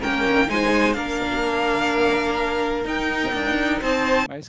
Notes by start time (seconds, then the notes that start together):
0.00 A#3 C#4 A#4 G5
0.47 G#3 D#4 C5 G#5
0.93 A#3 D4 A#4 F5
2.84 D#4 G5
3.33 D4
3.81 C4 C5 A5